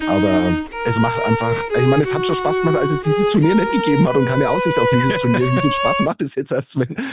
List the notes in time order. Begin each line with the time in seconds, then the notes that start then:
0.00 D#4
0.71 A#4
1.69 G#4
2.04 F#4
3.03 G#4
3.41 A#4
4.06 B4
5.40 C#5